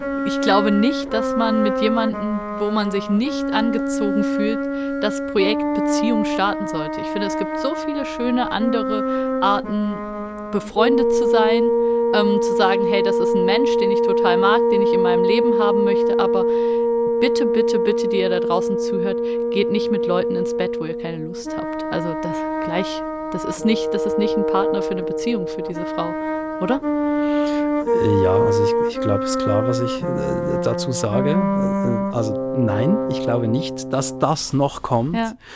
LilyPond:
\new Staff \with { instrumentName = "bassoon" } { \time 4/4 \tempo 4 = 56 cis'4 c'4 gis4 cis'4~ | cis'4 d'4 dis'2 | c'4 gis4 ais2~ | ais1~ |
ais1 | dis'2 dis2 | dis'4 d'4 ais4 c'4 | f4 g4 c2 | }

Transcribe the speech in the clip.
ich glaube nicht, dass man mit jemandem, wo man sich nicht angezogen fühlt, das Projekt Beziehung starten sollte. Ich finde, es gibt so viele schöne andere Arten, befreundet zu sein, ähm, zu sagen, hey, das ist ein Mensch, den ich total mag, den ich in meinem Leben haben möchte, aber bitte, bitte, bitte, die ihr da draußen zuhört, geht nicht mit Leuten ins Bett, wo ihr keine Lust habt. Also das gleich, das ist nicht, das ist nicht ein Partner für eine Beziehung für diese Frau, oder? Äh, ja, also ich, ich glaube, es ist klar, was ich äh, dazu sage. Äh, also nein, ich glaube nicht, dass das noch kommt. Ja.